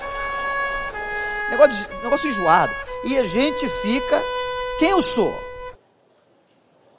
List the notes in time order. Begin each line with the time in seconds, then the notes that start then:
0.00 C#5
0.92 G#4
1.90 C#5
2.86 B4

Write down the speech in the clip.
Negócio, negócio enjoado. E a gente fica. Quem eu sou?